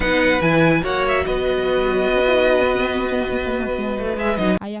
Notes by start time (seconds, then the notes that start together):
0.00 B3 D#4 B4 F#5
0.40 E3 E4 G#5
0.82 A#3 F#4 C#5 F#5
1.08 E5
1.25 B3 B4 D#5
3.98 A3
4.16 G#3 G#4 E5
4.36 F#3 D#4 D#5